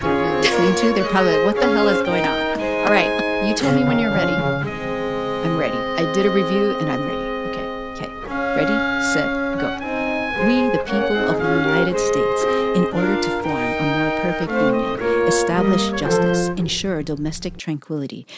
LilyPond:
<<
  \new Staff \with { instrumentName = "oboe" } { \time 4/4 \tempo 4 = 116 cis''2 dis''4 f''4 | g''4 gis''2 f''4~ | f''4 dis''2.~ | dis''1 |
f''2~ f''8 fis''8 gis''4~ | gis''4 fis''4 f''4 dis''4~ | dis''4 f''4 g''2 | f''8 dis''8 cis''4 dis''8. cis''16 c''4 | }
  \new Staff \with { instrumentName = "saxophone" } { \time 4/4 gis'4 ais'8 cis''4 c''8 cis''8 c''8 | ais'4 c''2 gis'4~ | gis'1~ | gis'1~ |
gis'1 | c''4 cis''8 gis'4 ais'8 c''4~ | c''4 ais'2. | c''4 ais'2 a'4 | }
  \new Staff \with { instrumentName = "horn" } { \time 4/4 f'2 gis'2 | dis'2. cis'4~ | cis'4 c'2.~ | c'1 |
cis'2. dis'4 | gis'4 cis'8 dis'8 f'8 g'8 gis'4~ | gis'4 f'4 dis'2 | c'4 f'4 ais4 f'4 | }
  \new Staff \with { instrumentName = "double bass" } { \time 4/4 cis'8 c'8 ais4 gis4 cis'4 | dis'4 gis2 cis8 dis8 | f8 cis8 gis2.~ | gis1 |
cis'2. c'4 | gis4 ais8 c'8 cis'4 gis4 | c'4 d'4 dis'2 | a4 ais4 g4 f4 | }
>>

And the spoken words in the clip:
they're ever listening to. They're probably like, "What the hell is going on?" All right, you tell me when you're ready. I'm ready. I did a review and I'm ready. Okay. Okay. Ready, set, go. We, the people of the United States, in order to form a more perfect union, establish justice, ensure domestic tranquility,